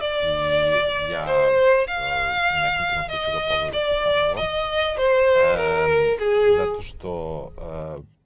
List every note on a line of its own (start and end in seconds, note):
0.00 1.24 D5
1.26 1.87 C5
1.87 3.08 F5
3.08 3.70 D#5
3.73 4.34 D5
4.36 4.97 D#5
4.97 5.56 C5
5.56 6.17 A#4
6.19 6.80 G#4